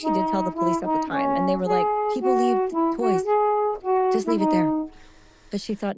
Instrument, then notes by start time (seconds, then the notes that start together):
saxophone
0.00 D#4
0.53 E4
0.81 D#4
1.07 C#4
1.64 G#4
2.17 F#4
2.70 E4
2.97 F#4
3.23 G#4
3.81 F#4
4.23 E4
4.36 D#4